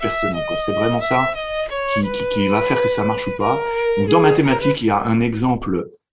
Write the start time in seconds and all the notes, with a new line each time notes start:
0.00 E5
0.33 D#5
1.00 E5
1.34 D#5
1.70 C#5
2.03 B4
3.39 A#4
4.07 G#4
4.44 A#4
4.60 B4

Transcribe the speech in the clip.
personnelle. Quoi. C'est vraiment ça qui, qui, qui va faire que ça marche ou pas. Donc dans mathématiques, il y a un exemple